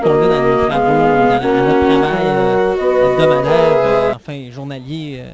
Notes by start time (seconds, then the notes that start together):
0.00 A#3 F#4 D#5
0.70 G#3 B3 G#4 F5
1.37 A#3 C#4 F#4 F#5
2.05 F#3 F#4 A#4
2.76 B3 B4 D#5
3.43 A#3 G#4 E5
3.83 G#3